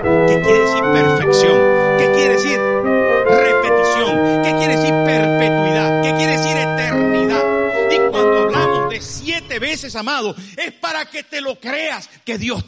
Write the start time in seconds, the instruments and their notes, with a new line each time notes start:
0.00 tuba E3, trombone B3, horn G#4, trumpet E5
0.41 tuba A3, trombone C4, horn A4
0.83 tuba D3, trumpet F#5
1.21 tuba G3, trombone B3, horn G4, trumpet D5
2.44 trombone G4, horn B4
2.82 tuba C4, horn C5, trumpet D#5
3.08 tuba A#3
3.23 tuba A3, trombone F4, trumpet F5
3.64 tuba A#3, horn A#4, trumpet D5
4.03 tuba D#3, trombone D#4, trumpet G5
6.89 tuba C4, horn G#4, trumpet D#5
7.31 tuba C#4, trombone C#4, trumpet E5
7.72 trombone A#3, horn G4
8.11 tuba G#3, trombone C4, horn G#4, trumpet D#5
8.50 tuba C#3, trombone F4, trumpet C#5